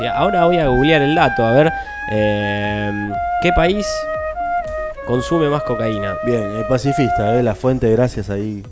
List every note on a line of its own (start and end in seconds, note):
0.00 0.62 F5
0.63 1.84 G5
1.84 3.08 G#5
3.08 3.70 F5
3.71 4.33 D#5
4.34 4.61 F5
4.61 4.92 D#5
4.95 5.56 C#5
5.56 6.79 D#5
6.84 7.45 F5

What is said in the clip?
Y ahora voy a googlear el dato, a ver eh, qué país consume más cocaína. Bien, el pacifista, ¿eh? la fuente, gracias ahí.